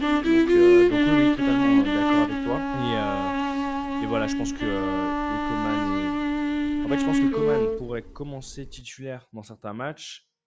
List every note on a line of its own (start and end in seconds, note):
0.00 0.23 D4
0.24 0.47 E4
0.47 0.90 F4
0.90 1.36 D4
1.38 1.84 C#4
1.84 2.28 D4
2.28 4.57 C#4
4.59 6.87 D4
6.87 7.32 C#4
7.32 7.77 A3